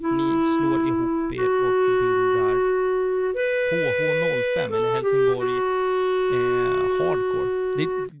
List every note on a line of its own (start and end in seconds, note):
0.00 1.34 E4
1.34 3.34 F#4
3.34 4.69 B4
4.69 5.02 A4
5.02 5.35 G4
5.37 8.07 F#4